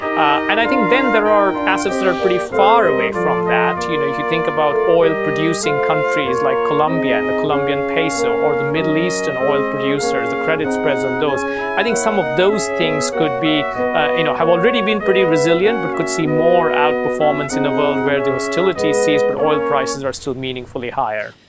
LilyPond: <<
  \new Staff \with { instrumentName = "trumpet" } { \time 4/4 \tempo 4 = 96 dis''4 f''4 g''2 | f''8 dis''8 d''8 dis''8 d''2 | dis''4 f''4 cis''4 dis''4 | f''2 dis''2 |
f''4 fis''4 gis''4 fis''4 | e''4 fis''8 e''8 dis''4 cis''4 | dis''8 e''8 fis''8 e''8 dis''4. e''8 | fis''4 e''4 dis''4 cis''4 | }
  \new Staff \with { instrumentName = "horn" } { \time 4/4 ais'2. dis''8 d''8 | c''8 ais'8 a'4 ais'2~ | ais'4 c''4 ais'4 gis'4~ | gis'4 ais'2 gis'4~ |
gis'2. cis''8 dis''8 | cis''2 b'4 cis''4 | b'4 fis'2. | gis'2 b'4 ais'4 | }
  \new Staff \with { instrumentName = "trombone" } { \time 4/4 g'4 f'4 dis'8 f'8 g'4 | c'4 f'2. | g'4 f'2 dis'4 | cis'2. c'4 |
cis'4 dis'4 cis'8 e'4 dis'8 | gis'4 fis'2. | b4 cis'4 b4. cis'8 | dis'4 cis'4 b4 cis'4 | }
  \new Staff \with { instrumentName = "tuba" } { \time 4/4 dis'4 d'4 dis'8 d'8 c'8 ais8 | a8 g8 f4 ais4. a8 | g4 a4 ais4 c'4 | cis'4 ais4 fis4 gis4 |
ais4 c'4 cis'4 ais4 | cis'8 b8 ais4 b4 ais4 | gis4 ais4 b2 | c'4 cis'4 gis4 ais4 | }
>>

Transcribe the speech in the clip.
Uh, and I think then there are assets that are pretty far away from that. You know, if you think about oil producing countries like Colombia and the Colombian peso or the Middle Eastern oil producers, the credit spreads on those, I think some of those things could be, uh, you know, have already been pretty resilient, but could see more outperformance in a world where the hostility cease, but oil prices are still meaningfully higher.